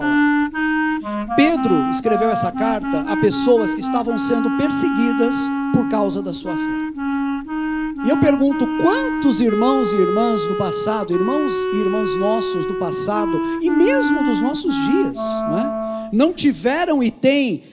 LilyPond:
\new Staff \with { instrumentName = "clarinet" } { \time 4/4 \tempo 4 = 119 d'4 dis'4 gis8 ais8 c'4 | ais4 c'8 cis'8 dis'8 cis'8 dis'8 c'8 | cis'1~ | cis'8. dis'4 cis'4 dis'4 cis'16~ |
cis'8. dis'2 gis'4~ gis'16~ | gis'2 fis'2~ | fis'2 e'4 d'4~ | d'4 cis'4 a2 | }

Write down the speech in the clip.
hora. Pedro escreveu essa carta a pessoas que estavam sendo perseguidas por causa da sua fé. E eu pergunto: quantos irmãos e irmãs do passado, irmãos e irmãs nossos do passado, e mesmo dos nossos dias, não é? Não tiveram e têm